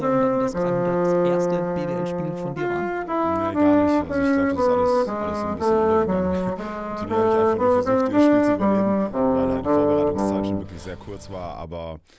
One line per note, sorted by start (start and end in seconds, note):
0.00 0.50 C4
0.53 2.55 F3
2.55 3.05 F4
3.07 3.53 E4
3.53 4.04 D4
4.08 4.55 C#4
4.55 5.05 B3
5.06 5.56 G#3
5.59 6.06 A3
6.06 6.56 F#3
6.57 7.07 G#3
7.08 7.57 A3
7.57 7.82 B3
7.85 8.10 C4
8.11 8.59 D4
8.59 9.09 G3
9.12 9.62 C3
9.63 10.13 D3
10.13 10.63 G2